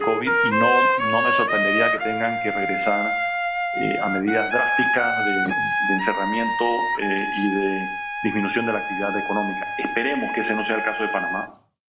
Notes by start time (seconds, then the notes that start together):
0.00 G#4
0.26 A#4
0.51 C5
0.99 C#5
1.47 D#5
1.99 F5
4.26 F#5
4.50 G#5
4.97 F#5
5.49 G#5
5.99 A#5
7.00 G#5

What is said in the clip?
COVID y no, no me sorprendería que tengan que regresar eh, a medidas drásticas de, de encerramiento y de disminución de la actividad económica. Esperemos que ese no sea el caso de Panamá,